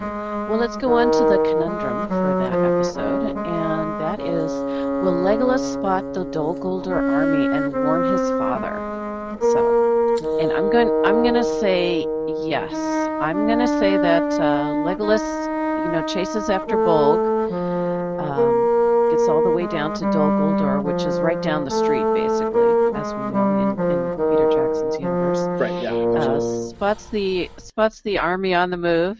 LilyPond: \new Staff \with { instrumentName = "bassoon" } { \time 4/4 \tempo 4 = 72 gis4 dis4 gis8 fis8 f8 cis8 | gis4 cis2.~ | cis16 cis'4 c'4 gis4 ais8.~ | ais16 dis2. dis'8. |
d'2 dis'2 | a4 f4 ais4. gis8 | g4 f4 a4 ais8 gis8 | g8 f8 dis4 f4 ais,4 | }